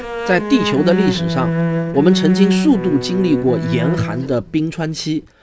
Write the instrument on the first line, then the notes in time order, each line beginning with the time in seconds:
cello
0.00 A#3
0.37 G#3
0.76 F#3
1.17 E3
1.97 F#3
2.72 B2
3.45 E3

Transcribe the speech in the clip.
在地球的历史上，我们曾经数度经历过严寒的冰川期，